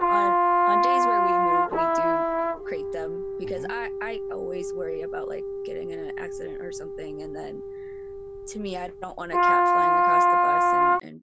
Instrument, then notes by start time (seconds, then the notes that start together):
trombone
0.00 F4
1.74 E4
2.57 G4
9.32 F4